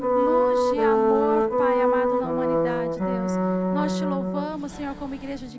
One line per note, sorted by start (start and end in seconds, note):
0.00 0.75 B3
0.75 1.49 A3
1.49 2.22 B3
2.22 2.97 E3
2.98 4.48 F#3